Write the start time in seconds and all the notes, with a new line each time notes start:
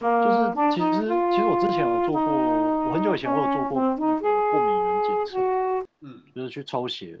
0.01 A#3
0.54 D4
0.77 D#4
1.05 F4
2.10 D#4
3.20 C#4
3.72 C4
3.98 D#4
4.21 G#4
5.29 F#4